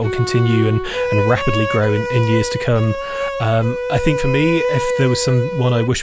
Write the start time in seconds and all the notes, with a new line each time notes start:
0.03 F#4
0.92 B4
1.35 C#5
1.80 B4
2.75 C#5
3.61 B4